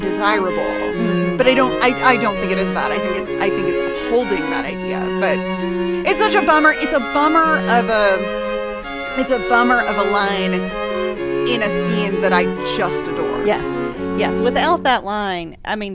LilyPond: <<
  \new Staff \with { instrumentName = "violin" } { \time 4/4 \tempo 4 = 129 gis'8 ais'8 c''4 cis''4 dis''4 | f''4 dis''2 cis''4~ | cis''4 fis''4 ais''2~ | ais''4 gis''4 fis''4 f''4 |
dis''2. f''4 | fis''4 f''4 dis''2 | cis''2 a'4 b'8 a'8 | gis'2 fis'2 | }
  \new Staff \with { instrumentName = "violin" } { \time 4/4 dis'4 gis'2 ais'8 c''8 | cis''2 c''4 gis'4~ | gis'4 ais'8 b'8 cis''2~ | cis''4 c''4 cis''8 dis''8 cis''4~ |
cis''4 c''2 cis''4~ | cis''2. c''4 | gis'2~ gis'8 fis'4.~ | fis'4 f'4 cis'2 | }
  \new Staff \with { instrumentName = "viola" } { \time 4/4 c'8 cis'8 dis'4 f'4 fis'4 | gis'4 ais'4 gis'8 fis'8 f'4~ | f'8 dis'8 cis'4 fis'2 | f'4 dis'4 ais'4 gis'4 |
ais'4 gis'2. | fis'4 gis'4 ais'4 gis'8 fis'8 | f'4 cis'2 d'4~ | d'4 cis'8 b8 a2 | }
  \new Staff \with { instrumentName = "cello" } { \time 4/4 gis2 f4 dis4 | cis4 fis4 gis4 cis4 | cis'8 b8 ais4 fis2~ | fis4 gis4 ais8 c'8 cis'4 |
fis4 gis2 cis'8 c'8 | ais4 gis4 fis4 gis4 | cis4 f4 fis4 d4 | b,4 cis4 fis,2 | }
>>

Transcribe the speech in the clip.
desirable. Mm-hmm. But I don't I I don't think it is that. I think it's I think it's upholding that idea. But it's such a bummer. It's a bummer of a it's a bummer of a line in a scene that I just adore. Yes. Yes. Without that line, I mean,